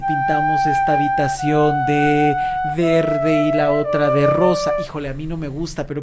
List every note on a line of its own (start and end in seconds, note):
0.00 1.36 G5
1.36 2.76 F#5
2.80 3.83 E5
3.83 4.88 D5